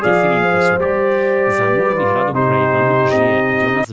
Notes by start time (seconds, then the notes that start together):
0.00 F3 G#4 D5 F5
0.42 C5
0.78 G3 G4 D5
1.58 B4
1.96 F4
2.31 C3 D#4 G4 C5
3.11 C4 D#5